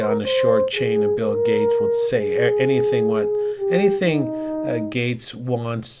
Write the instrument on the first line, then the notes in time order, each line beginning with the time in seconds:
horn
0.00 C5
0.08 A#4
0.23 C5
0.73 G#4
1.19 A#4
2.14 G#4
3.57 G4
4.01 D#4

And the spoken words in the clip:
on a short chain of Bill Gates will say anything what anything uh, Gates wants